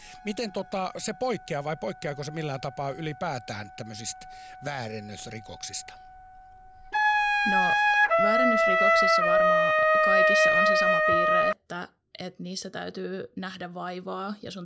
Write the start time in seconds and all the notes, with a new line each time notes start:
0.00 F#5
6.92 G#5
8.09 E5
9.21 D#5